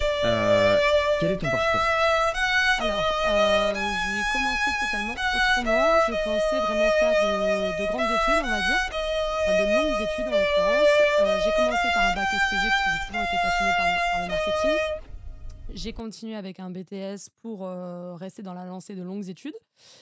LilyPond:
\new Staff \with { instrumentName = "violin" } { \time 4/4 \tempo 4 = 128 d''2. e''4~ | e''4 fis''4 dis''2 | gis''2. fis''4 | e''4 dis''2.~ |
dis''4 e''4 fis''4 dis''4~ | dis''2 d''2 | dis''4 f''4 g''2 | f''2~ f''8 dis''4. | }